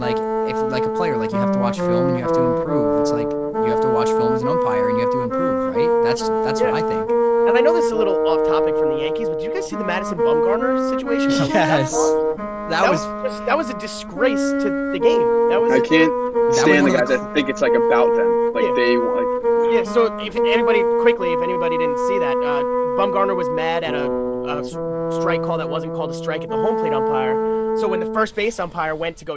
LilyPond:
\new Staff \with { instrumentName = "bassoon" } { \time 4/4 \tempo 4 = 68 a4. g8 f8 e8 d4 | a4 b4 c'8 ais8 a4 | ais4 dis2 gis8 ais8 | c'8 cis'8 dis'8 dis8 gis2 |
cis'4 ais4 b8 ais8 gis4 | ais4 b4 ais8 gis8 ais4 | b2. b,4 | e2 a2 | }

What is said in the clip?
like if like a player, like you have to watch film and you have to improve. It's like you have to watch film as an umpire and you have to improve, right? That's that's what I think. And I know this is a little off topic from the Yankees, but did you guys see the Madison Bumgarner situation? Yes? That, that was was just, that was a disgrace to the game. That was I a- can't stand the guys the that cool- think it's like about them. Like Yeah. they like yeah. So if anybody quickly, if anybody didn't see that, uh, Bumgarner was mad at a strike call that wasn't called a strike at the home plate umpire. So when the first base umpire went to go